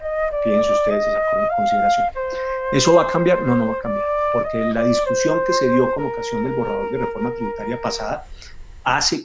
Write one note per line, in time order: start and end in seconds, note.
0.00 0.31 D#5
0.31 0.89 D5
0.89 1.49 D#5
1.49 2.10 F5
2.14 3.83 C5
3.83 4.43 D5
4.43 4.74 D#5
4.75 5.05 D5
5.05 5.97 C5
5.97 8.12 A#4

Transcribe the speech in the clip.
Fíjense ustedes esa consideración. ¿Eso va a cambiar? No, no va a cambiar, porque la discusión que se dio con ocasión del borrador de reforma tributaria pasada hace